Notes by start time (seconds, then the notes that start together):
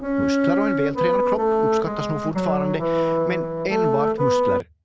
0.00 C#4
0.94 B3
1.36 A3
1.85 G#3
2.34 F#3
2.77 E3
3.68 A3
4.17 B3